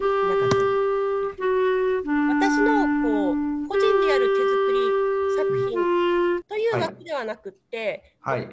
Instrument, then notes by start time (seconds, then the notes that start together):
clarinet
0.00 G4
1.38 F#4
2.03 D4
3.70 G4
5.72 F4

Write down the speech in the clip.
いなかった。私のこう個人でやる手作り作品という枠ではなくって、はい。